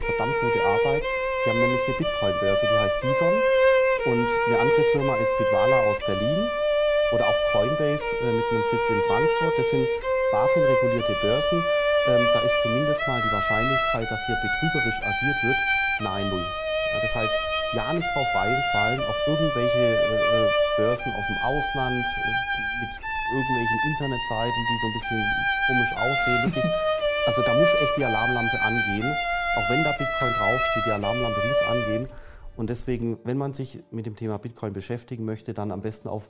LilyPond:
\new Staff \with { instrumentName = "violin" } { \time 4/4 \tempo 4 = 60 ais'4 c''4 d''4 c''4 | ais'4 c''4 d''2 | ais'2 c''4 d''4~ | d''4 e''4 fis''4 g''4 |
dis''2 f''4 d''4~ | d''4 g''2 a''4 | ais''4 g''4 f''8 dis''8 d''4 | g''4 f''4 e''4 d''4 | }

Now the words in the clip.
verdammt gute Arbeit. Die haben nämlich eine Bitcoin-Börse, die heißt Bison. Und eine andere Firma ist Bitwala aus Berlin oder auch Coinbase äh, mit einem Sitz in Frankfurt. Das sind BaFin-regulierte Börsen. Ähm, da ist zumindest mal die Wahrscheinlichkeit, dass hier betrügerisch agiert wird, nahe Null. Das heißt, ja nicht drauf reinfallen, auf irgendwelche äh, Börsen aus dem Ausland mit irgendwelchen Internetseiten, die so ein bisschen komisch aussehen. Wirklich, also da muss echt die Alarmlampe angehen. Auch wenn da Bitcoin draufsteht, die Alarmlampe muss angehen. Und deswegen, wenn man sich mit dem Thema Bitcoin beschäftigen möchte, dann am besten auf